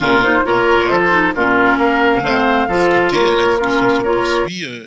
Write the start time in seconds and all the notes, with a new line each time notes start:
0.00 A#2 C#4 F4 A#4
0.22 D#4 C5
0.44 A#3 F4 A#4 C#5
0.88 F3 A4 C5
1.10 D#4
1.34 A#2 C#4 F4 A#4
1.78 A#3 A#4 F5
2.22 A3 C4 C5
2.67 F3 F4 A4
3.12 A#3 A#4 C#5
3.57 C#4 F4 A#4
4.03 F4 A#4 C#5